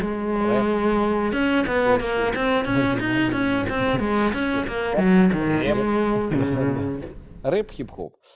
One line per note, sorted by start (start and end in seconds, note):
0.00 1.32 G#3
1.32 1.65 C#4
1.67 2.00 B3
2.00 2.33 A#3
2.35 2.64 C4
2.64 2.98 C#4
2.99 3.32 D#4
3.32 3.65 C#4
3.69 3.99 C4
3.99 4.32 G#3
4.33 4.66 C#4
4.67 4.97 A#3
4.97 5.30 F#3
5.33 5.65 D#3
5.65 6.31 G#3
6.34 7.01 C#3